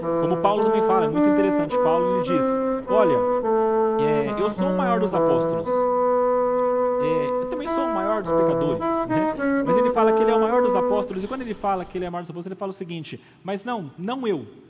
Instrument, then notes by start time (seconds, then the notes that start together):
bassoon
0.00 E3
0.55 A3
1.11 D4
1.69 B3
2.25 C4
2.86 B3
3.41 A3
4.24 G#3
4.57 F#3
5.10 E3
5.63 B3
7.64 E4
8.24 E3
8.78 E4
9.08 D#4
9.36 C#4
9.64 B3
9.94 A3
10.48 B3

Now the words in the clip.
Como Paulo também fala, é muito interessante. Paulo ele diz: Olha, é, eu sou o maior dos apóstolos. É, eu também sou o maior dos pecadores, né? Mas ele fala que ele é o maior dos apóstolos, e quando ele fala que ele é o maior dos apóstolos, ele fala o seguinte: Mas não, não eu,